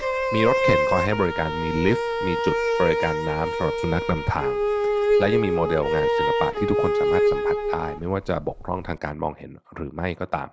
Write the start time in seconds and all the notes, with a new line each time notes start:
0.00 C5
1.09 A#4
4.38 G#4
5.82 A#4
6.53 G#4